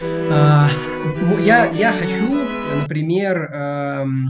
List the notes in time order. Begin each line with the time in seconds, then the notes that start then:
0.00 E3 G3 B3 E4
0.57 D#3 B3 F#4 B4
1.14 E3 E4 G4
1.43 C#5
1.72 F#3 D4 A4 D5
2.01 C#4 F#5
2.30 G#3 B3 B4 E5